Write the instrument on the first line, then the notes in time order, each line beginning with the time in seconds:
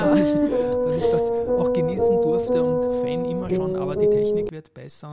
tuba
0.01 D4
0.50 B3
1.00 A#3
1.46 B3
1.97 A#3
2.46 B3
3.49 F#3
3.95 G#3